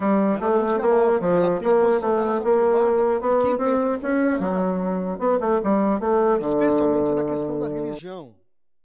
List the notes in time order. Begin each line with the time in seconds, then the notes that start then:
0.00 G3
0.39 A3
0.82 A#3
1.20 F3
1.63 A#3
2.01 A3
2.44 A#3
3.21 B3
3.58 C4
4.02 C#4
4.39 F#3
5.18 B3
5.40 A3
5.63 G3
5.99 A3
6.39 D3